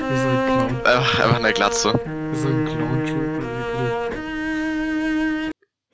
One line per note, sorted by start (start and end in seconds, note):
0.00 0.69 C4
0.70 2.05 A#3
2.05 3.41 D#3
3.41 4.10 A#3
4.14 5.52 D#4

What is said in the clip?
Wie so ein Clown. Einfach, einfach eine Glatze. So ein Clone Trooper, wirklich.